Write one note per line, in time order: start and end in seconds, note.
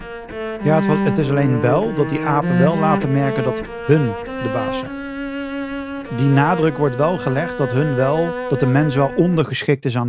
0.00 0.28 A#3
0.30 0.60 A3
0.60 1.20 G3
1.21 1.82 D3
1.83 2.42 D#3
2.42 2.70 F3
2.70 3.00 G3
3.04 3.64 A3
3.65 4.26 A#3
4.26 4.85 C4
4.85 6.05 C#4
6.05 6.65 A#3
6.65 9.37 B3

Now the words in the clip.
Ja, het, was, het is alleen wel dat die apen wel laten merken dat hun de baas zijn. Die nadruk wordt wel gelegd dat hun wel, dat de mens wel ondergeschikt is aan